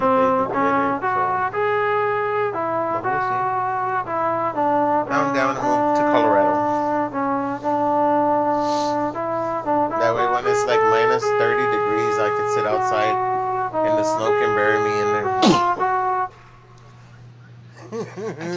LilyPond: \new Staff \with { instrumentName = "trombone" } { \time 4/4 \tempo 4 = 118 c'4 cis'4 fis'4 gis'4~ | gis'4 e'4 fis'2 | e'4 d'4 cis'4 d'4~ | d'2 cis'4 d'4~ |
d'2 e'4 d'8 e'8 | fis'8 gis'8 a'4 gis'2~ | gis'4 fis'2 dis'4 | gis'2 fis'8 f'8 fis'4 | }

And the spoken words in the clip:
that they do get it. So, but we'll see. I'm down to move to Colorado. That way, when it's like minus 30 degrees, I could sit outside and the snow can bury me in there. I